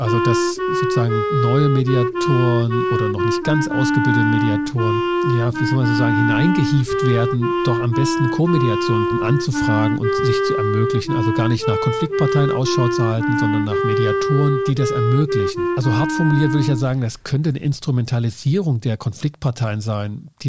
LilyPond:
\new Staff \with { instrumentName = "clarinet" } { \time 4/4 \tempo 4 = 114 f'4 fis'4 gis'4. fis'8 | f'4 fis'4 f'8 dis'8 d'4~ | d'4 f'4. dis'8 d'4~ | d'4 g'4 f'4 e'4 |
f'2 d'4 g'4~ | g'4 e'4 a'4 g'4 | f'4 d'4 g'2 | gis'4 g'8 f'8 dis'2 | }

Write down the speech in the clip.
Also dass sozusagen neue Mediatoren oder noch nicht ganz ausgebildete Mediatoren, ja, wie soll man so sagen, hineingehieft werden, doch am besten Co-Mediation anzufragen und sich zu ermöglichen. Also gar nicht nach Konfliktparteien Ausschau zu halten, sondern nach Mediatoren, die das ermöglichen. Also hart formuliert würde ich ja sagen, das könnte eine Instrumentalisierung der Konfliktparteien sein, die